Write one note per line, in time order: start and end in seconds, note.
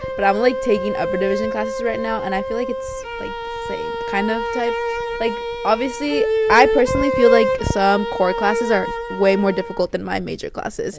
0.00 3.03 C5
3.03 6.07 A#4
6.09 6.84 A4
6.84 7.58 C5
7.58 9.86 A#4